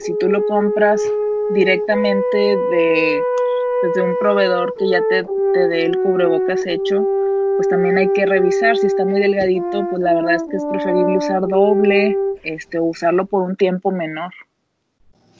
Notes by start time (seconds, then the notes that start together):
0.00 G#4
1.90 B4
4.76 A4
5.26 G4
5.71 F#4
6.68 G4
9.52 F4
10.01 E4
10.46 D4
11.43 G4